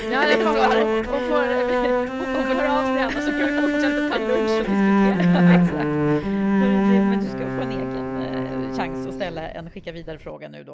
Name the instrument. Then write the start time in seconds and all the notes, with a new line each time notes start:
cello
0.00 A3
1.05 B3
2.07 C4
3.13 D4
4.11 A3
4.66 G3
5.14 F3
5.70 D3
6.22 G3
7.25 C3